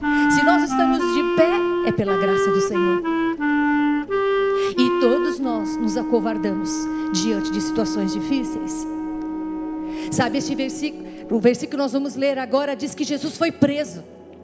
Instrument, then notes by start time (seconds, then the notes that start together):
clarinet
0.01 D4
0.67 C4
0.98 F4
2.05 G4
2.72 F4
3.01 E4
3.37 D4
4.08 G4
4.73 F4
5.37 D#4